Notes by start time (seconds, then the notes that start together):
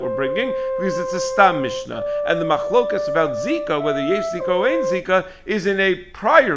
0.00 C5
1.91 D5
3.76 E5
4.39 C5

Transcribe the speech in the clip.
we're bringing because it's a stam Mishnah. And the Machlokas about Zika, whether Yesh Zika or Ein Zika, is in a prior